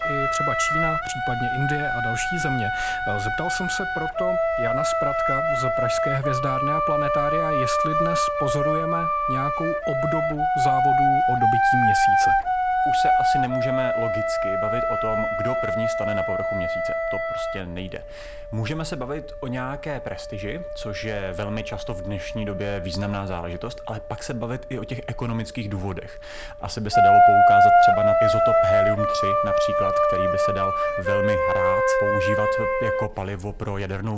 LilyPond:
\new Staff \with { instrumentName = "flute" } { \time 4/4 \tempo 4 = 58 e''4 fis''2. | e''2 d''2~ | d''4. e''8 fis''4 g''4 | fis''4 e''2.~ |
e''4 d''2.~ | d''1~ | d''2 f''4 e''4 | d''2 c''2 | }